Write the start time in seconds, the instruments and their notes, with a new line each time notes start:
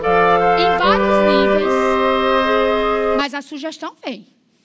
0.00 bassoon F3, clarinet A4, oboe D5, flute F5
0.39 oboe C5
0.79 bassoon G3, clarinet G4, oboe B4, flute D5
1.59 bassoon C4, oboe C5, flute D#5
2.43 clarinet G#4